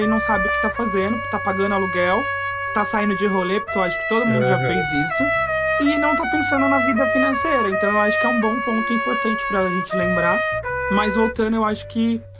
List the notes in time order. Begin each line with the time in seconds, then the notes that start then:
0.00 D5
0.74 C#5
3.67 E5
4.40 F#5
5.10 E5
5.47 D#5
5.84 E5
6.22 F#5
6.57 E5
6.95 D#5
7.32 C#5
7.71 D#5
8.41 C#5
9.89 D#5
10.63 B4